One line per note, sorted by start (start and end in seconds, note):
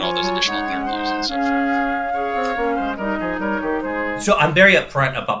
0.00 0.21 F3
0.00 0.43 F4
0.00 0.85 C#5
0.00 0.43 G#5
0.21 0.42 F#3
0.45 1.27 G#3
0.45 0.67 D#4
0.45 1.27 F#5
0.67 0.87 C#4
0.85 1.27 D#4
0.85 1.28 C5
1.27 2.34 C#4
1.27 2.12 C#4
1.27 2.13 G#4
1.27 2.94 F5
2.13 2.56 G#4
2.13 2.75 C#5
2.34 2.55 C4
2.56 2.77 A#3
2.56 2.98 C#4
2.75 2.97 G#3
2.75 2.96 C5
2.94 3.19 G3
2.94 4.27 D#4
2.94 3.18 A#4
2.94 3.37 D#5
3.20 3.39 F3
3.20 3.40 G#4
3.39 3.60 G3
3.39 3.61 A#4
3.39 3.80 C#5
3.61 3.82 D#3
3.61 3.82 G4
3.80 4.26 G#3
3.80 4.26 G#4
3.80 4.23 C5